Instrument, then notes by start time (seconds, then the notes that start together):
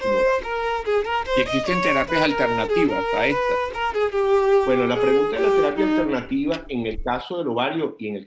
violin
0.00 C5
0.43 A#4
0.85 G#4
1.04 A#4
1.26 C5
1.45 D#5
1.66 C#5
2.07 B4
2.28 A#4
2.68 G#4
2.88 A#4
3.30 B4
3.73 A#4
3.94 G#4
4.11 G4
4.93 G#4
5.37 G4
5.75 D#4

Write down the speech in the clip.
tumoral. ¿Y existen terapias alternativas a estas? Bueno, la pregunta de la terapia alternativa en el caso del ovario y en el